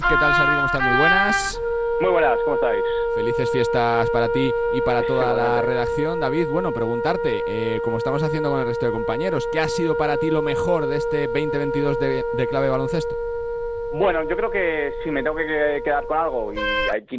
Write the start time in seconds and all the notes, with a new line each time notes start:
0.01 F4
0.78 G4
1.52 A#4
16.56 C5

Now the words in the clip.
¿Qué tal, Sardi? ¿Cómo están? Muy buenas. Muy buenas, ¿cómo estáis? Felices fiestas para ti y para toda la redacción. David, bueno, preguntarte, eh, como estamos haciendo con el resto de compañeros, ¿qué ha sido para ti lo mejor de este 2022 de, de clave baloncesto? Bueno, yo creo que si me tengo que quedar con algo, y aquí